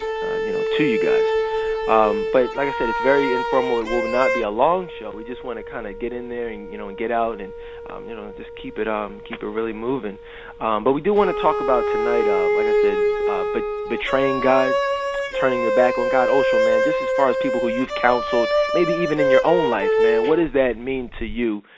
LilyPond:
\new Staff \with { instrumentName = "violin" } { \time 4/4 \tempo 4 = 94 a'1 | ais'2 c''4 ais'4~ | ais'1~ | ais'1~ |
ais'4. gis'2~ gis'8~ | gis'2 cis''2 | c''1 | d''2 c''8 ais'8 a'4 | }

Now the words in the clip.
uh, you know, to you guys. Um, but like I said, it's very informal. It will not be a long show. We just want to kind of get in there and you know and get out and um, you know just keep it um, keep it really moving. Um, but we do want to talk about tonight. Uh, like I said, uh, but betraying God, turning your back on God. Also, man, just as far as people who you've counseled, maybe even in your own life, man, what does that mean to you?